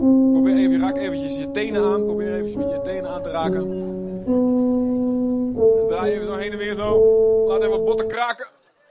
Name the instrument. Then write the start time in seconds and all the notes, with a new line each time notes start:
tuba
0.00 C4
0.85 C#4
1.69 G#3
2.56 C#4
3.43 F#3
4.26 B3
5.56 A3
5.98 G#3
6.88 A3